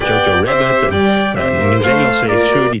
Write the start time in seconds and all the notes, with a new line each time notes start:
0.00 B3 G4 D5 G5
0.44 C4 C5 E5
0.90 G3 D5 G5
1.35 C4 C5 E5
1.57 A#3
1.82 A3 A4 F5
2.25 A#3 F4 A#4 D5
2.48 F#4